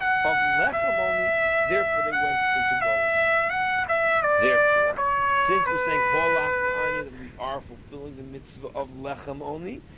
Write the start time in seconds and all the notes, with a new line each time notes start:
0.00 F#5
0.72 E5
2.12 F#5
2.81 E5
3.49 F#5
3.88 E5
4.22 D5
4.96 C#5
5.65 B4